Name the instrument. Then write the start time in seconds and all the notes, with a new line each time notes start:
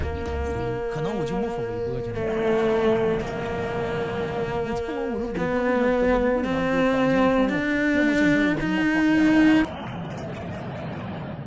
cello
0.01 A#3
2.14 A3
3.20 A#3
5.37 B3
6.44 C4
7.49 D4
8.60 D#4